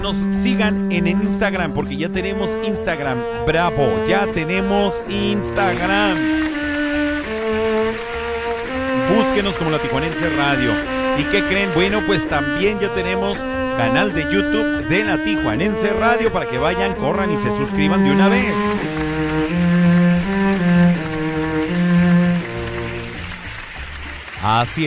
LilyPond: \new Staff \with { instrumentName = "cello" } { \time 4/4 \tempo 4 = 83 g2. a4 | ais4 a4 ais4 ais,4 | dis'4 d'4 a4 ais4 | c'4 ais4 dis'8 d'8 c'8 d'8 |
ais8 dis'8 d'8 ais4 c'4 d'8~ | d'8 dis'4 a4 ais4 gis8~ | gis8 g4 gis8 dis4 f4 | g8 f8 dis4 f4 ais,4 | }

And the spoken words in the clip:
nos sigan en el Instagram, porque ya tenemos Instagram. Bravo, ya tenemos Instagram. Búsquenos como la Tijuanense Radio. ¿Y qué creen? Bueno, pues también ya tenemos canal de YouTube de la Tijuanense Radio para que vayan, corran y se suscriban de una vez. Así